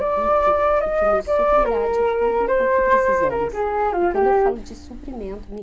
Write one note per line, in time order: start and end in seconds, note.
0.00 0.80 D5
0.80 1.22 D#5
1.26 1.65 D5
1.65 2.47 A#4
2.47 3.29 C5
3.29 3.50 A#4
3.53 3.92 G#4
3.92 4.13 F4
4.13 4.55 G4